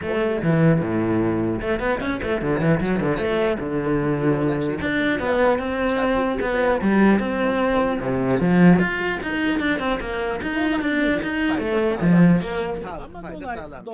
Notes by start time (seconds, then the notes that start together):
0.02 A3
0.42 E3
0.81 A2
1.61 A3
1.79 B3
2.00 C#4
2.22 A3
2.41 D3
2.59 E3
2.80 F#3
2.99 D3
3.17 A3
3.59 D3
4.81 D4
5.19 B3
5.58 C4
6.41 B3
6.81 G3
7.19 C4
8.00 C3
8.39 F3
8.79 F4
9.22 D#4
9.59 D4
9.79 C4
10.00 A#3
10.42 D#4
10.81 D4
11.22 D#4
11.58 A3
12.01 F3
12.41 A#3